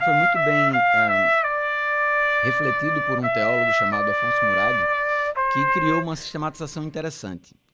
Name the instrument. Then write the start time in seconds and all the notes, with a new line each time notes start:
trumpet
0.00 F5
0.35 E5
0.73 F5
1.08 E5
1.43 D5
3.22 E5
3.92 D5
5.35 C5